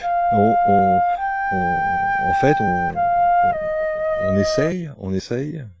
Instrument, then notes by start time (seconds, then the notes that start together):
flute
0.00 F5
1.16 G5
2.94 F5
3.52 D#5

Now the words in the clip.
On, en fait, on, essaye, on essaye